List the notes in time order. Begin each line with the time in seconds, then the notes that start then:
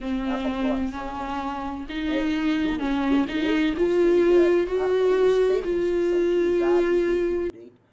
0.00 C4
0.92 C#4
1.89 D#4
2.79 C#4
3.28 D#4
3.77 F4
4.66 F#4
5.64 F4